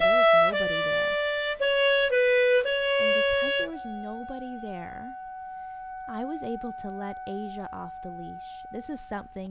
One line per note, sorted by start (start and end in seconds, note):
0.00 0.52 E5
0.52 1.57 D5
1.60 2.11 C#5
2.11 2.63 B4
2.64 3.67 C#5
3.67 9.46 F#5